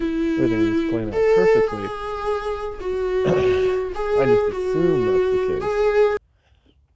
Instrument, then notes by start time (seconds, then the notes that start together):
viola
0.00 E4
1.12 A4
1.67 G#4
2.80 F#4
3.94 G#4
4.52 F#4
5.61 G#4